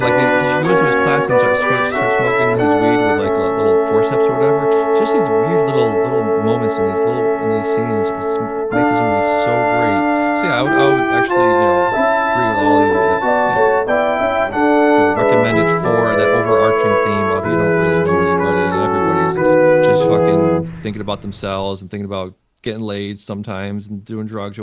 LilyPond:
<<
  \new Staff \with { instrumentName = "trumpet" } { \time 4/4 \tempo 4 = 93 b'4 cis''4 d''4 e''4 | fis''4 e''2.~ | e''1~ | e''4. f''2~ f''8~ |
f''8 g''4 a''2~ a''8~ | a''4. g''4 fis''4 e''8~ | e''8 d''4 cis''4. b'4 | cis''8 b'8 a'4 b'4 gis'4 | }
  \new Staff \with { instrumentName = "horn" } { \time 4/4 fis'2~ fis'8 b'8 a'4~ | a'1~ | a'1~ | a'1~ |
a'8 g'4 c''4 e''4 a'8~ | a'8 d''8 cis''8 d''8 e''8 a'4 b'8 | gis'8 a'8 b'8 cis''8 b'8 a'8 gis'4~ | gis'4 fis'2 e'4 | }
  \new Staff \with { instrumentName = "trombone" } { \time 4/4 d'4 cis'4 b8 g'8 fis'8 e'8 | d'4 cis'2.~ | cis'1~ | cis'4. d'2~ d'8~ |
d'8 g'4 f'4 e'4 d'8 | e'8 fis'4 e'4 d'4. | e'1 | cis'2 b2 | }
  \new Staff \with { instrumentName = "tuba" } { \time 4/4 b4 ais4 b4 cis'4 | d'4 a2.~ | a1~ | a4. d'2~ d'8~ |
d'8 e'4 f'4 cis'4 d'8 | cis'8 b8 a8 b8 cis'8 d'4 gis8 | e8 fis8 gis8 a4. e4 | f4 fis8 e8 dis4 e4 | }
>>